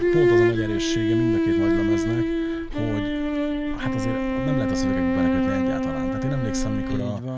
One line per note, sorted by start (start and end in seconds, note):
0.00 0.54 F4
0.54 2.68 E4
2.73 3.79 D4
3.79 7.00 C4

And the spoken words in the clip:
pont az a nagy erőssége mind a két nagy lemeznek, hogy hát azért nem lehet a szövegekbe belekötni egyáltalán. Tehát én emlékszem, mikor a,